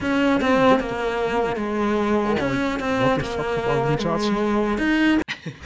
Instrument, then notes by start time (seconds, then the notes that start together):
cello
0.00 C#4
0.40 C4
0.80 A#3
1.56 G#3
2.40 C#4
2.79 C4
3.20 A#3
3.98 G#3
4.77 D#4